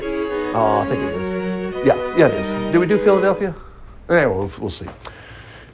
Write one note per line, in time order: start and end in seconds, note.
0.00 0.28 C#4
0.00 0.30 E4
0.00 0.55 G#4
0.00 1.71 C#5
0.28 0.55 B3
0.28 0.58 D#4
0.55 0.84 A#3
0.55 1.12 C#4
0.55 0.84 F#4
0.85 1.14 G#3
0.85 1.14 G#4
1.12 1.71 F#3
1.12 2.26 F#4
1.12 1.71 A#4
1.71 2.26 B3
1.71 2.29 B4
1.71 2.86 D#5
2.26 2.83 G3
2.26 3.43 D#4
2.26 2.86 A#4
2.86 3.45 G#3
2.86 3.43 G#4
2.86 3.45 B4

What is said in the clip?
Oh, I think it is. Yeah, yeah, it is. Did we do Philadelphia? Anyway, we'll, we'll see.